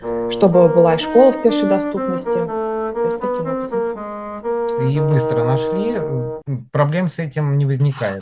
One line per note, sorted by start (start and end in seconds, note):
0.02 0.51 A#2
0.51 1.00 A#3
1.00 1.47 D#4
1.47 1.95 D4
1.95 2.20 C4
2.24 2.46 A#3
2.46 2.93 A3
2.93 3.18 A#3
3.19 3.44 B3
3.44 3.68 C4
3.70 3.94 A#3
3.94 4.42 G#3
4.42 4.91 A#3
4.93 6.41 D#3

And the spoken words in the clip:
чтобы была и школа в пешей доступности. То есть таким образом и быстро нашли, проблем с этим не возникает.